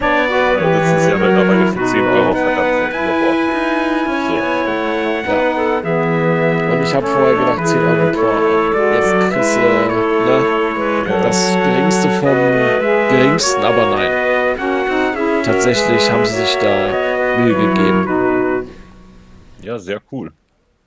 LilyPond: <<
  \new Staff \with { instrumentName = "trumpet" } { \time 4/4 \tempo 4 = 103 d''4 cis''2 b'4 | fis''4 gis''2. | fis''2 e''2 | cis''4 b'4 cis''4 d''4 |
e''4 cis''2 fis''4~ | fis''4 dis''4 e''4 cis''4 | dis''4 fis''4 e''2~ | e''4 dis''4 cis''4 b'4 | }
  \new Staff \with { instrumentName = "clarinet" } { \time 4/4 cis''8 b'4. ais'4 fis'4 | b'2. cis''4~ | cis''4 b'8 a'8 gis'2 | a'4 gis'4 a'2 |
b'4 a'4. b'8 cis''4~ | cis''4 b'2 cis''4 | b'4 fis'4 gis'8 ais'8 b'4 | cis''4. b'4 ais'8 fis'4 | }
  \new Staff \with { instrumentName = "saxophone" } { \time 4/4 d'8 fis'8 g'4 fis'8 e'8 dis'4~ | dis'4 e'2.~ | e'4 dis'4 b2 | cis'8 d'8 e'2 fis'4 |
e'2. a'4~ | a'4 fis'4 gis'4 fis'4~ | fis'4 cis'8 dis'8 e'8 fis'8 gis'4 | fis'2 e'4 dis'4 | }
  \new Staff \with { instrumentName = "cello" } { \time 4/4 b4 e4 fis4 b,4 | b4 e'4 dis'4 cis'8 b8 | a4 b4 e2 | a4 e4 a4 gis8 fis8 |
gis4 a4. gis8 fis4~ | fis4 b8 a8 gis4 ais4 | b4 ais8 c'8 cis'4 gis4 | ais4 b4 fis4 b,4 | }
>>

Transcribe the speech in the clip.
Ja, das ist ja mittlerweile für 10 Euro verdammt selten geworden. So. Ähm. Ja. Und ich habe vorher gedacht, 10 Euro, boah, jetzt kriegst du, ne? Ja, ja. Das geringste vom geringsten, aber nein. Tatsächlich haben sie sich da Mühe gegeben. Ja, sehr cool.